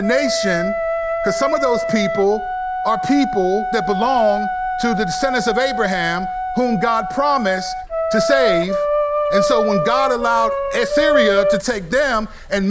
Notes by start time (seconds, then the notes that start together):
0.00 E5
2.24 F#5
7.89 E5
8.67 D5
10.17 C#5
10.88 D5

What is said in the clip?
nation, because some of those people are people that belong to the descendants of Abraham, whom God promised to save. And so when God allowed Assyria to take them and